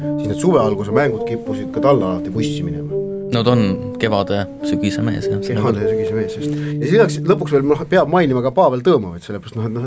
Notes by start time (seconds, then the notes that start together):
0.00 D4
0.58 G3
0.89 A3
1.17 A#3
1.45 C4
1.73 D4
2.34 D3
2.88 G3
3.48 B3
4.04 C#4
4.59 D4
5.21 G3
5.80 A3
6.36 D3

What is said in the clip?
siis need suve alguse mängud kippusid ka talle alati vussi minema no ta on kevade-sügise mees, jah. kehade ja sügise mees, just. ja siis lisaks lõpuks veel noh, peab mainima ka Pavel Tõmovit, sellepärast noh, et noh,